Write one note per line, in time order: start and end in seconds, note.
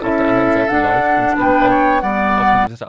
0.00 0.67 C#4
0.00 0.67 E4
0.00 1.35 A4
0.00 0.68 E5
0.68 2.02 D4
0.68 1.36 D4
0.68 1.35 F#5
1.36 2.02 B3
1.36 1.69 B4
1.36 2.00 G5
1.69 2.02 C#5
2.00 2.67 G3
2.00 2.67 B3
2.00 2.67 D5
2.00 2.67 F#5